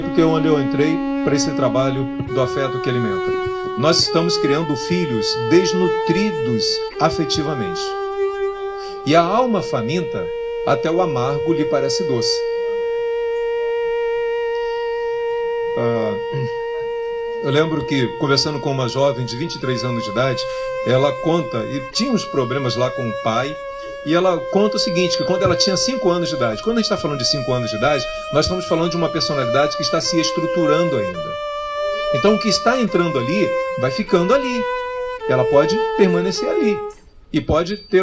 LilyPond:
\new Staff \with { instrumentName = "violin" } { \time 4/4 \tempo 4 = 52 cis'2 fis'4. gis'8 | a'2 g'2 | ais'1~ | ais'1~ |
ais'4 c''2 cis''4~ | cis''4 c''2 dis''4~ | dis''4 d''4 c''4 d''4~ | d''8 c''4 b'4 a'4 gis'8 | }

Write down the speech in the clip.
porque onde eu entrei para esse trabalho do afeto que alimenta. Nós estamos criando filhos desnutridos afetivamente. E a alma faminta, até o amargo lhe parece doce. Ah, eu lembro que, conversando com uma jovem de 23 anos de idade, ela conta, e tinha uns problemas lá com o pai, e ela conta o seguinte: que quando ela tinha 5 anos de idade, quando a gente está falando de 5 anos de idade, nós estamos falando de uma personalidade que está se estruturando ainda. Então o que está entrando ali vai ficando ali. Ela pode permanecer ali. E pode ter